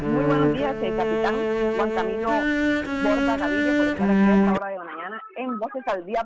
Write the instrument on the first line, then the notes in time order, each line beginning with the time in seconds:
cello
0.00 D3
0.58 A3
2.27 D4
2.85 C#4
3.39 D4
3.98 G3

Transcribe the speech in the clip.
Muy buenos días, eh, capitán Juan Camilo Borda Gaviria, por estar aquí a esta hora de la mañana en Voces al Día